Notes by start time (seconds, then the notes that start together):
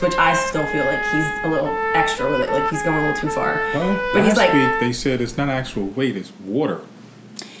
0.00 C5
0.54 G#4
1.64 A4
2.17 B4
2.46 A4
2.72 G#4
3.25 A4
3.80 B4
4.37 A4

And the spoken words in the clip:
Which I still feel like he's a little extra with it. Like he's going a little too far. Well, but last he's like, week they said it's not actual weight, it's water.